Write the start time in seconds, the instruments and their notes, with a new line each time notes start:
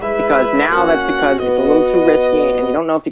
0.00 tuba G#3, trombone E4, viola B4, violin E5
0.68 tuba A#3, viola F#4, violin F#5
0.75 trombone C#4
1.38 tuba B3, trombone B3, violin D#5